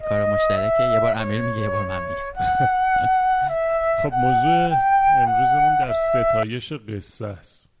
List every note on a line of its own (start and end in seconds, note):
0.00 0.56 D#5
0.56 1.15 E5
1.17 2.33 C#5
2.33 3.48 F#5
3.48 4.07 E5
4.09 4.68 F#5
4.70 5.26 G5
5.26 5.85 F#5
5.87 6.43 E5